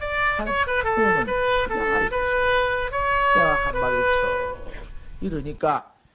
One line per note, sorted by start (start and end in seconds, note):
0.00 0.41 D5
0.45 0.66 C#5
0.66 0.84 B4
0.84 1.25 A4
1.27 1.68 B4
1.69 2.10 A4
2.11 2.91 B4
2.91 3.73 C#5
3.73 4.56 B4